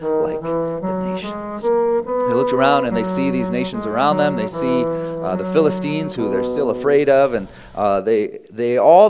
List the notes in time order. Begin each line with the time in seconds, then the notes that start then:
0.00 D#3
0.40 E3
0.81 F#3
1.21 G#3
1.61 A#3
2.05 B3
2.90 F#3
3.71 G#3
4.08 F#3
4.51 E3
5.31 F#3
6.16 B2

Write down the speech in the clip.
like the nations. They look around and they see these nations around them. They see uh, the Philistines, who they're still afraid of, and uh, they, they, all